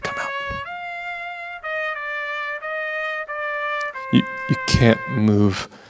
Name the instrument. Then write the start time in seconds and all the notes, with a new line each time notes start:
trumpet
0.02 C#5
0.64 F5
1.62 D#5
1.94 D5
2.61 D#5
3.27 D5
3.94 C5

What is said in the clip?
come out. You can't move